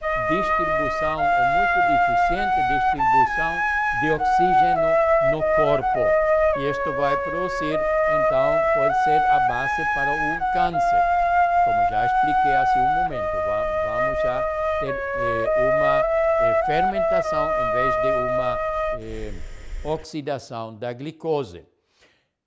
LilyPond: \new Staff \with { instrumentName = "flute" } { \time 4/4 \tempo 4 = 101 dis''2 f''2 | fis''4 a''8 gis''4. fis''4 | e''4 dis''8 e''16 fis''16 dis''4 cis''4~ | cis''4 dis''4 e''4 fis''4 |
gis''4. fis''8 f''2 | fis''2 dis''2~ | dis''4 cis''4 dis''4 e''4 | fis''8 e''8 dis''2. | }